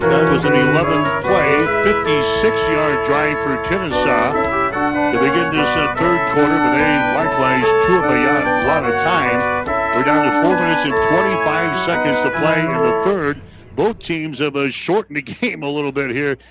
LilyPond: <<
  \new Staff \with { instrumentName = "trumpet" } { \time 4/4 \tempo 4 = 146 fis'4 b'4 cis''4 d''4 | e''4 cis''2.~ | cis''4. d''4 e''4 fis''8~ | fis''4. d''4 e''4 fis''8~ |
fis''8 g''4 a''2 fis''8~ | fis''8 g''4 fis''4 d''4 e''8~ | e''8 fis''4 gis''4 a''4 gis''8 | fis''2 gis''8. cis''4~ cis''16 | }
  \new Staff \with { instrumentName = "trumpet" } { \time 4/4 cis'4 fis'4 gis'8 ais'8 b'4~ | b'4 a'2.~ | a'4. fis'4 e'4 a'8 | b'8 cis''4 b'4 a'4.~ |
a'8 b'4 a'4 cis''4 d''8~ | d''4. cis''4 b'4 a'8~ | a'4. b'4 cis''4.~ | cis''4 b'2 a'4 | }
  \new Staff \with { instrumentName = "trombone" } { \time 4/4 ais4 b4 e'4 fis'4 | e'1~ | e'4. d'4 a'8 g'8 fis'8 | d'8 cis'4 fis'4 e'4 d'8~ |
d'4. e'4 a'4.~ | a'8 d'8 e'8 fis'2 e'8~ | e'8 d'2 e'4.~ | e'4 dis'4 e'2 | }
  \new Staff \with { instrumentName = "tuba" } { \time 4/4 e4 d4 d'8 cis'8 b8 a8 | gis4 a2.~ | a4. b4 cis'4 d'8~ | d'8 ais4 b4 cis'4 d'8~ |
d'8 b4 cis'4 a4 d'8~ | d'8 b4 ais4 b4 cis'8~ | cis'8 d'4 b4 a4.~ | a8 fis8 b4 e4 a4 | }
>>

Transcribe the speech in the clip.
That was an 11 play, 56 yard drive for Kenesaw to begin this uh, third quarter, but they likewise chew up a lot of time. We're down to four minutes and 25 seconds to play in the third. Both teams have uh, shortened the game a little bit here.